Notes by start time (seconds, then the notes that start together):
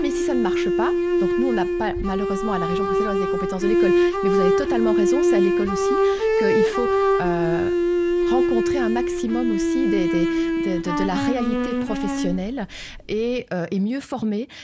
0.00 F4
2.03 G4
3.61 F4
4.12 G4
4.65 F4
5.66 G4
6.19 A4
6.72 G4
7.21 F4
9.29 E4
10.85 D4
11.11 C#4
11.36 B3
11.86 C#4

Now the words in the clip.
Mais si ça ne marche pas, donc nous, on n'a pas malheureusement à la région bruxelloise les compétences de l'école. Mais vous avez totalement raison, c'est à l'école aussi qu'il faut euh, rencontrer un maximum aussi des, des, de, de, de, la réalité professionnelle et, euh, et mieux former.